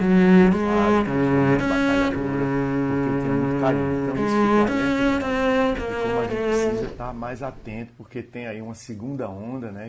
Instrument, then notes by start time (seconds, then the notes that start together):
cello
0.00 F#3
0.52 G#3
1.06 C#3
1.59 C#4
2.14 C#3
4.16 G#3
4.67 C#4
5.21 C4
5.78 A#3
6.29 A3